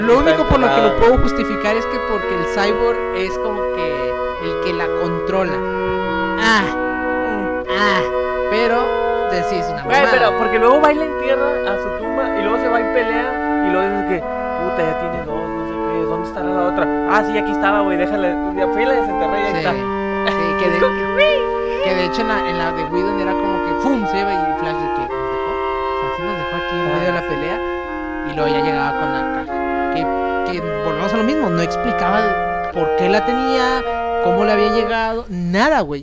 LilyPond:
<<
  \new Staff \with { instrumentName = "flute" } { \time 4/4 \tempo 4 = 55 e''2. dis''4 | cis''2 b'4 dis''4 | f''4 fis''4 dis''4 e''4 | fis''4 e''4 cis''4 fis''4~ |
fis''4 g''4 ais''2 | a''4 ais''4 g''8 gis''8 ais''4 | gis''2 g''4 f''4 | dis''4 f''4 g''4 f''4 | }
  \new Staff \with { instrumentName = "oboe" } { \time 4/4 b'4 cis''2 b'4~ | b'4 ais'4 fis'4 b'4~ | b'4 cis''4 b'4 a'4~ | a'4 b'4 a'2~ |
a'4 ais'8 c''8 d''2 | dis''4 ais'2 c''4~ | c''2 ais'4 gis'8 ais'8 | c''4 d''4 dis''4. d''8 | }
  \new Staff \with { instrumentName = "clarinet" } { \time 4/4 gis'2 fis'2 | gis'4 fis'8 e'8 dis'4 fis'4 | gis'4 fis'2 e'4 | d'4 b4 e'4 d'4~ |
d'2 g'2~ | g'4 f'4 dis'8 f'8 g'4 | f'4. dis'8 cis'8 dis'8 f'8 fis'8 | gis'2 ais'4.~ ais'16 gis'16 | }
  \new Staff \with { instrumentName = "bassoon" } { \time 4/4 e'8 dis'8 cis'8 b8 ais4 b4 | e4 fis4 b,4 b4 | ais8 gis8 ais4 b4 cis'4 | d'4 gis4 a4 d4 |
d'4 ais8 a8 g4. ais8 | c'4 d'4 dis'4 e'4 | f'2 ais8 c'8 cis'4 | gis4 f4 dis4 ais4 | }
>>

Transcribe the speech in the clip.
Lo único por lo que lo puedo justificar es que porque el cyborg es como que el que la controla. Ah, Mm. ah, pero te sí es una Güey, mamada. pero porque luego baila en tierra a su tumba y luego se va y pelea y luego dices que, puta, ya tiene dos, no sé qué, ¿dónde estará la otra? Ah, sí, aquí estaba, güey, déjala, ya fue y la desenterré y ahí sí, está. sí, que de, que, de hecho en la, en la de Whedon era como que ¡fum! se iba y Flash de que nos dejó. O sea, sí nos dejó aquí en Ah, medio de la sí. pelea y luego ya llegaba con la caja. Que, que volvemos a lo mismo, no explicaba por qué la tenía, cómo le había llegado, nada, güey.